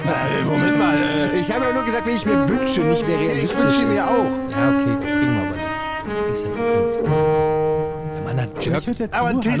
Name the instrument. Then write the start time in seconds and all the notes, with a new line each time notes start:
double bass
0.00 D#4
0.48 D4
1.49 D#4
2.24 C#4
2.52 C4
2.78 A#3
3.01 G#3
3.52 C#4
4.01 C4
4.51 C#4
5.04 D4
5.55 D#4
6.05 G#3
6.55 A#3
7.06 D#3